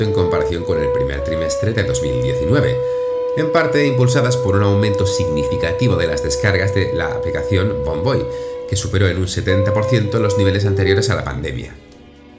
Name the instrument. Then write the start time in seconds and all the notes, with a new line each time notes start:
horn
0.00 A4
0.56 B4
1.15 C#5
1.70 B4
9.47 C5
10.04 B4
10.60 G4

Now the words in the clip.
en comparación con el primer trimestre de 2019, en parte impulsadas por un aumento significativo de las descargas de la aplicación Bomboy, que superó en un 70% los niveles anteriores a la pandemia.